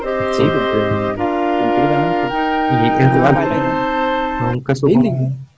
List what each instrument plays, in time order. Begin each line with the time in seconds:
0.00 bassoon C4, clarinet G4, oboe C5, flute D#5
1.16 bassoon D4, clarinet F4, oboe A#4, flute F5
2.29 clarinet D#4, bassoon D#4, flute G5
3.40 bassoon C4, oboe C5, flute A5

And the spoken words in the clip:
Sí, pues, completamente. y es No, real, no un caso como-